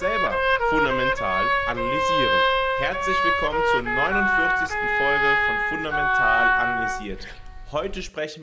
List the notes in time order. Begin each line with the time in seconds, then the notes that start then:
0.00 C#5
0.30 C5
0.59 A#4
0.88 C5
1.16 C#5
1.75 C5
2.91 C#5
3.51 A#4
3.85 G#4
4.10 F#4
4.69 G#4
5.90 F#4